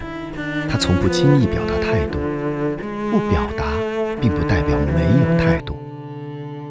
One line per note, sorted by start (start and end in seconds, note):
0.00 0.32 E4
0.36 0.69 D4
0.69 1.04 C#4
1.06 1.40 B3
1.40 2.08 A3
2.08 2.77 D3
2.81 3.49 G#3
3.49 4.17 A3
4.17 4.87 D3
4.90 5.60 E3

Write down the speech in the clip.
他从不轻易表达态度，不表达。并不代表没有态度。